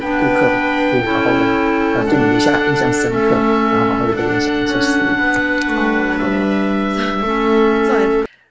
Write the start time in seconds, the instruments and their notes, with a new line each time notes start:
0.00 double bass B3, clarinet D4, viola B4, oboe G5
1.01 double bass C#4, clarinet E4, viola A4
2.05 clarinet D4, double bass D4, oboe F#5
3.09 double bass A3, clarinet C#4, oboe E5
4.13 clarinet D4, double bass D4, oboe F#5
4.67 double bass C#4
5.17 double bass B3, viola B4
5.67 double bass A3
6.18 double bass G3, oboe E5
7.21 double bass A3, clarinet C#4, viola A4